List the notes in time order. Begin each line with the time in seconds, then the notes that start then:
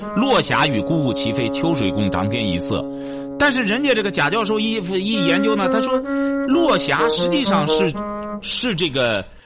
0.00 G#3
0.43 C#3
5.12 C#4
5.59 C4
6.02 C#4
6.50 C#3
6.97 D#3
7.16 F3
7.44 G3
7.64 D#3
7.93 G#3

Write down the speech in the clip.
落霞与孤鹜齐飞，秋水共长天一色。但是人家这个贾教授一一研究呢，他说落霞实际上是是这个